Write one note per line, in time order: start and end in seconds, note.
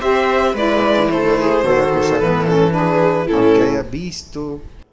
0.00 0.54 C4
0.00 0.55 G4
0.00 0.53 C5
0.00 0.55 E5
0.53 1.08 G#3
0.53 1.64 E4
0.53 1.07 B4
0.53 1.10 D5
1.10 1.64 A3
1.10 1.40 A4
1.10 2.19 C5
1.40 1.65 G#4
1.64 2.20 D#3
1.64 2.18 F#4
1.64 2.74 A4
2.19 3.28 E3
2.19 2.46 B3
2.19 2.46 B4
2.47 2.70 C#4
2.47 2.73 A4
2.70 3.25 D4
2.70 3.27 B4
2.76 3.26 G#4
3.26 3.82 A2
3.26 3.82 C#4
3.26 3.80 E4
3.26 3.82 A4